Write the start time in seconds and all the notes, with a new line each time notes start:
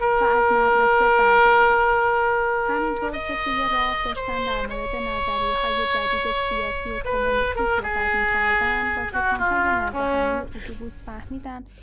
0.00 A#4
3.12 D#5
4.15 C5
4.69 C#5
7.04 B4
7.55 A#4
7.83 G#4
9.12 F#4
9.38 F4
9.92 C#4